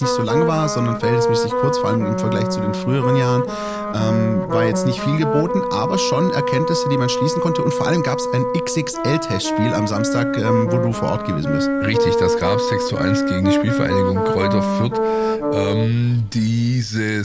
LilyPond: \new Staff \with { instrumentName = "bassoon" } { \time 4/4 \tempo 4 = 121 b8 ais8 gis4 ais4 b4 | fis2 b4 gis4 | fis4 e8 fis8 gis8 a8 b4~ | b1~ |
b2 e'4 dis'4 | cis'4 b8 f8 gis4 cis'4 | ais4 b4 cis'4 d'8 cis'8 | b8 a8 g4 a4 d4 | }